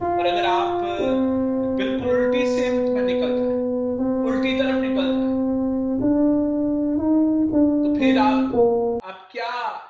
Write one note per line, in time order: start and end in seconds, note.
0.00 1.00 F4
1.00 2.00 C4
2.00 3.98 B3
3.98 5.98 C4
6.00 6.97 D4
6.97 7.47 D#4
7.52 7.98 D4
7.98 8.48 C4
8.52 9.00 A#3